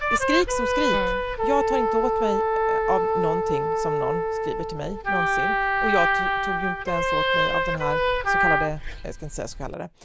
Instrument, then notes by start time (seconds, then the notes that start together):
oboe
0.00 D5
0.20 C5
0.47 B4
1.37 A4
5.04 G4
6.86 C5
7.79 B4
8.24 G4